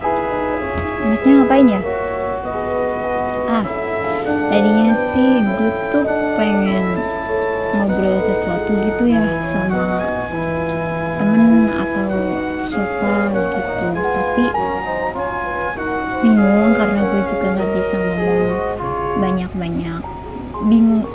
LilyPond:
<<
  \new Staff \with { instrumentName = "trumpet" } { \time 4/4 \tempo 4 = 99 e''1 | dis''2 e''4 fis''4 | g''2 fis''4 e''8 a''8~ | a''4 fis''2 gis''4 |
fis''8 gis''2.~ gis''8 | fis''4 f''4 fis''4 gis''4 | ais''4 gis''4 fis''4 f''4 | fis''8 f''8 dis''2 cis''4 | }
  \new Staff \with { instrumentName = "horn" } { \time 4/4 b'4 cis''4 b'4 cis''4 | b'2 a'2 | b'4 a'2. | cis''4 b'4 a'4 b'8 cis''8 |
dis''4 b'2.~ | b'4 cis''2 b'4 | ais'8 c''8 cis''8 b'8 ais'8 c''8 cis''4~ | cis''2 c''4 gis'4 | }
  \new Staff \with { instrumentName = "trombone" } { \time 4/4 gis'2. fis'4~ | fis'2 e'4 d'4~ | d'4 e'4 d'4 e'4~ | e'4 dis'2 e'4 |
fis'4 e'2. | fis'4 gis'4 cis'8 dis'8 f'4 | cis'8 dis'8 f'4 fis'4 gis'4 | cis'4 ais'4 gis'8 fis'8 f'4 | }
  \new Staff \with { instrumentName = "tuba" } { \time 4/4 e'8 dis'8 cis'4 gis4 ais4 | b2 cis'4 d'4 | b4 cis'4 d'4 cis'4 | a4 b8 a8 gis8 fis8 e4 |
b4 e2 e'4 | dis'4 cis'8 b8 ais4 gis4 | fis4 cis'4 dis'4 cis'8 b8 | ais8 gis8 fis4 gis4 cis4 | }
>>